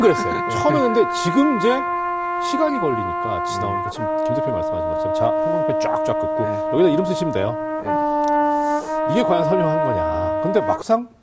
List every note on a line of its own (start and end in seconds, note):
0.00 3.93 F4
3.95 7.84 D#4
7.84 8.83 D4
8.83 10.80 D#4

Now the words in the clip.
그랬어요. 예. 처음엔 근데 지금 이제 시간이 걸리니까 지나오니까 예. 지금 김 대표 말씀하신 것처럼 자 형광펜 쫙쫙 긋고 예. 여기다 이름 쓰시면 돼요. 예. 이게 과연 설명한 거냐. 근데 막상